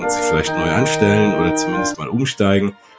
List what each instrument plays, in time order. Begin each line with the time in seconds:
0.00 tuba A#3, trombone D4, horn A#4, trumpet F5
0.44 tuba D#3, trombone D#4, trumpet G5
1.31 tuba D#4
1.71 tuba D4, trombone F4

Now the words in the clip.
und sich vielleicht neu anstellen oder zumindest mal umsteigen.